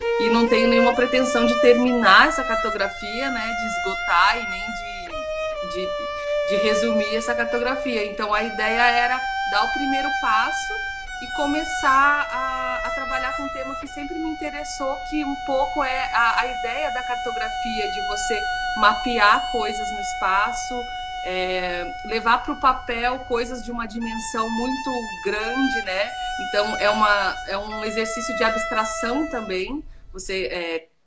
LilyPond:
\new Staff \with { instrumentName = "violin" } { \time 4/4 \tempo 4 = 65 ais'8 c''8 d''4 e''4 f''4~ | f''4. dis''8 d''2~ | d''4 g''2. | fis''4 e''2 fis''4~ |
fis''1~ | fis''1~ | fis''2 a''4. g''8 | fis''2 e''2 | }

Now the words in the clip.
e não tenho nenhuma pretensão de terminar essa cartografia, né, de esgotar e nem de, de, de resumir essa cartografia. Então, a ideia era dar o primeiro passo e começar a, a, trabalhar com um tema que sempre me interessou, que um pouco é a, a ideia da cartografia, de você mapear coisas no espaço, é, levar para o papel coisas de uma dimensão muito grande, né? Então, é, uma, é um exercício de abstração também, você é,